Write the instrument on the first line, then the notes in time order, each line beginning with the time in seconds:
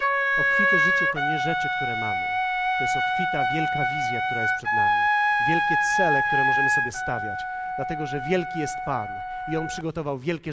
trumpet
0.00 C#5
1.15 F#5
4.63 G#5
6.92 F#5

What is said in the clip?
Obfite życie to nie rzeczy, które mamy. To jest obfita, wielka wizja, która jest przed nami. Wielkie cele, które możemy sobie stawiać, dlatego że wielki jest Pan i On przygotował wielkie